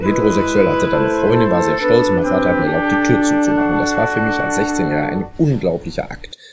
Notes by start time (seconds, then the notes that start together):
0.00 G#3 E4 B4
0.91 A3 C5
1.33 A4
1.79 B3 D4 B4
2.22 C4 G4
2.65 D4 A4
3.54 F#4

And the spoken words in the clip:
heterosexuell, hatte dann eine Freundin, war sehr stolz und mein Vater hat mir erlaubt, die Tür zuzumachen. Das war für mich als 16-Jähriger ein unglaublicher Akt